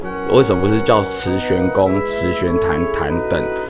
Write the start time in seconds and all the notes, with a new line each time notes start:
0.00 F#3 C#4 A#4 F#5
1.24 B3 D#4 B4
1.56 A#3
1.84 G#3 E4 E5
2.46 A3 A4 C#5
2.77 G#4
3.07 D#4 F#4 B4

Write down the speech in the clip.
为什么不是叫慈玄宫、慈玄坛坛等？